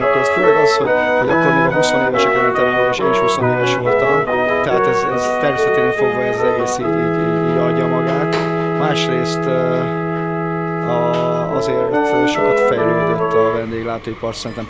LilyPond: <<
  \new Staff \with { instrumentName = "trumpet" } { \time 4/4 \tempo 4 = 141 e''2 fis''4 gis''4 | fis''4 e''4 dis''4 cis''4 | b'4 e''4 dis''4 cis''4 | dis''1 |
e''1~ | e''1~ | e''1 | fis''4 e''4 d''4 cis''4 | }
  \new Staff \with { instrumentName = "horn" } { \time 4/4 cis''2 b'2~ | b'4 fis'4. b'8 ais'4 | fis'4 gis'4 fis'8 gis'8 ais'4 | b'1~ |
b'1~ | b'1~ | b'2. a'4~ | a'4 b'4 a'8 gis'8 a'4 | }
  \new Staff \with { instrumentName = "trombone" } { \time 4/4 gis'4 a'4 dis'4 e'4 | dis'4 cis'8 fis'4. e'4 | dis'8 cis'8 b8 cis'8 dis'8 e'8 fis'4~ | fis'2 gis'4 a'8 fis'8 |
gis'1~ | gis'1~ | gis'2. e'4 | d'4. b8 e'2 | }
  \new Staff \with { instrumentName = "tuba" } { \time 4/4 cis'4 a4 b4 e4 | b4 ais4 b4 fis4 | b,4 gis8 ais8 b4 fis4 | b4 a4 gis4 b4 |
e1~ | e1~ | e2. cis'4 | d'4 gis4 e4 a4 | }
>>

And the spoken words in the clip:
akkor. Az főleg az, hogy, hogy akkor még a 20 évesekre mentem rá, ugyanis én is 20 éves voltam. Tehát ez, ez természetén fogva ez az egész így, így, így, így adja magát. Másrészt a, azért sokat fejlődött a vendéglátóipar szerintem